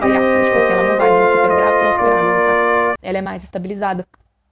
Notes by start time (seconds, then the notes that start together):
0.00 C4 G4 C5 D#5
0.52 A#3
0.98 A3 F4 F5
1.49 D#5
1.97 A#3 A#4 D5